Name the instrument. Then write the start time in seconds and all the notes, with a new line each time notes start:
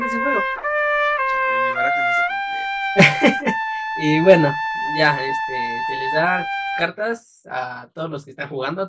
trumpet
0.00 C5
0.63 D5
1.17 C5
1.74 F5
2.28 G5
3.45 A5
6.25 G5